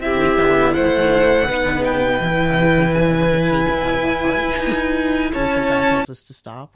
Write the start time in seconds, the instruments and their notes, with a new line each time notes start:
0.00 cello C4, viola E4, violin G4 E5
0.41 cello B3
0.73 cello A3, violin C5 F#5
1.46 cello B3, viola D#4, violin B4
1.84 violin G5
2.20 cello E3, viola E4
2.93 violin G#5
3.68 cello E4
4.59 cello D#4
5.32 cello C#4, violin C#5 A5